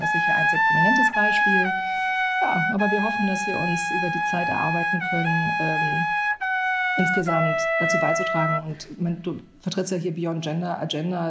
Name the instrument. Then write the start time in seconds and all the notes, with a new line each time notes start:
trumpet
0.00 G#5
0.55 A5
1.12 G#5
1.64 F#5
2.78 G#5
5.00 F#5
5.24 G#5
6.40 F#5
7.26 E5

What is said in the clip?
ist sicher ein sehr prominentes Beispiel. Ja, aber wir hoffen, dass wir uns über die Zeit erarbeiten können, ähm, insgesamt dazu beizutragen. Und man, du vertrittst ja hier Beyond Gender Agenda.